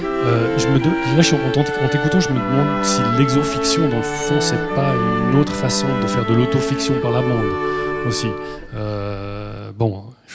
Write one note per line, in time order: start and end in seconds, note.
0.00 0.78 C4
0.00 1.56 E4
0.00 0.39 G4
0.00 0.39 E5
0.39 0.78 A4
0.39 0.78 F5
0.79 1.57 C#4
0.79 1.18 A#4
0.79 1.57 G5
1.18 2.34 A4
1.57 2.34 D4
1.57 3.11 D4
1.57 2.34 F#5
2.34 3.11 G3
2.34 3.13 B4
2.34 3.90 E5
3.11 3.89 A3
3.11 3.89 C#4
3.11 5.46 A4
3.90 4.26 D3
3.90 6.24 D4
3.90 4.68 F#5
4.26 4.65 E3
4.68 5.46 F#3
4.68 5.46 D5
5.46 6.23 G3
5.46 6.24 B4
5.46 7.01 E5
6.23 7.01 A3
6.23 7.02 C#4
6.23 8.58 A4
7.01 8.59 D3
7.01 8.58 F#4
7.01 8.57 D5